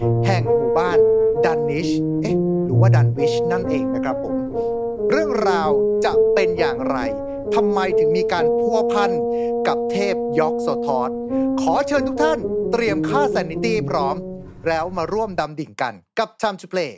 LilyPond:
\new Staff \with { instrumentName = "tuba" } { \time 4/4 \tempo 4 = 133 ais,4 ais4 a4 ais4 | dis4 f4 ais,4 ais4 | c'4 cis'8 c'8 ais4 gis4 | g8 gis4 a4 ais8 c'8 cis'8~ |
cis'8 gis4 a4 ais4.~ | ais1~ | ais4 c'4 cis'8 c'8 ais8 gis8 | fis8 dis8 gis8 fis8 f8 cis8 fis4 | }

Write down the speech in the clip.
แห่งหมู่บ้านดันนิชเอ๊ะหรือว่าดันวิชนั่นเองนะครับผมเรื่องราวจะเป็นอย่างไรทำไมถึงมีการพัวพันกับเทพยอกโซธอธขอเชิญทุกท่าน เตรียมค่า sanity พร้อม แล้วมาร่วมดำดิ่งกันกับ Time to Play